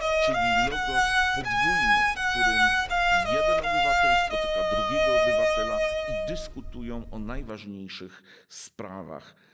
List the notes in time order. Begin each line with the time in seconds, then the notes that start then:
0.00 D#5
0.34 F5
0.71 F#5
1.44 G#5
2.15 F#5
2.89 F5
3.25 D#5
3.63 F5
4.29 D#5